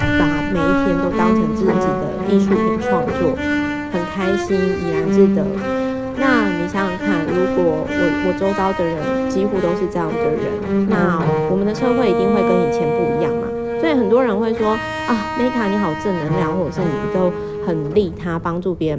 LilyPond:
\new Staff \with { instrumentName = "double bass" } { \time 4/4 \tempo 4 = 107 d'4 cis'4 a4 fis4 | g8 a8 b8 c'8 d'4 dis'8 f'8 | g'4 g4 c'4 d'4 | dis'8 d'8 c'4 d'4 dis'4 |
c'4 gis4 ais8 gis8 g8 f8 | dis4 ais2.~ | ais2 dis'2~ | dis'4 dis4 gis2 | }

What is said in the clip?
把每一天都当成自己的艺术品创作，很开心，怡然自得。那你想想看，如果我我周遭的人几乎都是这样的人，那我们的社会一定会跟以前不一样嘛？所以很多人会说啊，Meta 你好正能量，或者是你都很利他帮助别人。